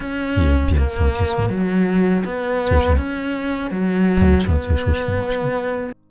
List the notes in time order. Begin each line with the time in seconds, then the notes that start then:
0.00 C#4
0.77 A#3
1.49 F#3
2.25 B3
2.96 C#4
3.70 F#3
4.46 B3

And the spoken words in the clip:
一人便放弃索要。就这样，他们成了最熟悉的陌生人，